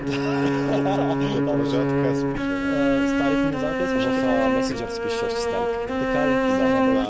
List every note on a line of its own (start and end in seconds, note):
0.00 2.35 C#3
2.36 3.52 C#4
3.52 4.70 C4
4.72 5.88 A#3
5.88 7.05 C4